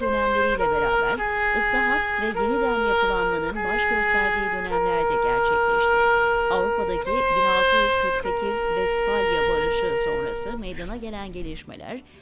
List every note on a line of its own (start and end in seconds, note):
0.00 0.58 C5
0.58 1.17 A#4
1.17 2.35 G#4
2.35 3.52 A#4
3.55 4.70 G#4
4.70 7.05 A#4
7.05 8.22 C5
8.23 10.58 A#4